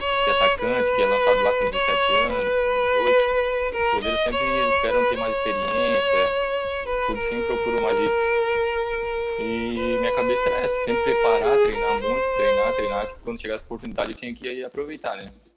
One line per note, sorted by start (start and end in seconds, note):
0.00 0.57 C#5
0.57 1.71 B4
1.72 2.29 C#5
2.29 3.71 B4
3.72 4.01 A#4
4.01 4.30 D#5
4.31 4.88 C#5
4.88 5.15 B4
5.15 6.85 C#5
6.85 7.14 B4
7.14 9.71 A#4
9.76 10.87 B4
10.87 11.43 A#4
11.43 11.71 G#4
11.74 12.01 A#4
12.01 13.15 C5